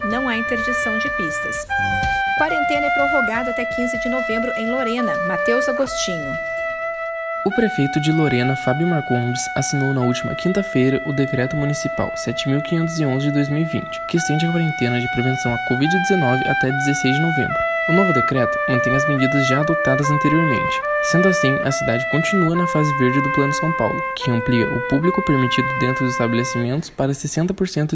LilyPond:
\new Staff \with { instrumentName = "trumpet" } { \time 4/4 \tempo 4 = 72 d''2 g''4 f''4 | e''2 d''4 e''4~ | e''4 fis''2. | e''1~ |
e''4 fis''2 g''4 | fis''4 e''4 d''4 e''8 d''8 | c''4 d''4 e''4 c''4~ | c''4 b'4 c''2 | }